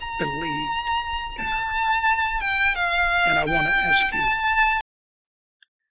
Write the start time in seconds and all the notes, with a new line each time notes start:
0.00 A#5
1.37 A5
2.40 G5
2.75 F5
3.46 G5
4.12 A5